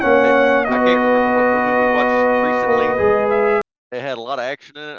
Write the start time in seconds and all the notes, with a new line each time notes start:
0.00 A#3 C#4 C#5 F#5
0.64 B3 F#4 B4 D#5
2.66 A#3
2.97 G#3 G#4
3.29 E5